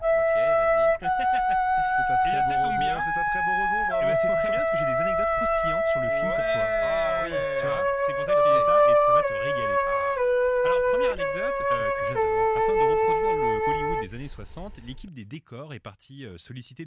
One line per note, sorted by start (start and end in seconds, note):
0.00 0.97 E5
1.02 2.95 F#5
2.95 3.90 G#5
3.90 7.28 E5
7.31 8.27 C#5
8.27 9.22 D5
9.22 10.16 C#5
10.16 11.13 B4
11.17 12.14 C#5
12.14 14.08 A4